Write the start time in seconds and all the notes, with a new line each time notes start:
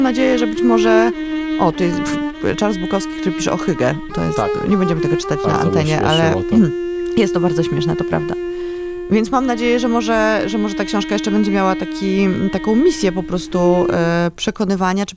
0.00 D#4
0.55 F4
1.13 D#4
1.74 D4
2.33 D#4
4.10 G#4
4.69 G4
4.96 F4
5.22 G4
5.87 F4
9.39 D#4
13.51 F4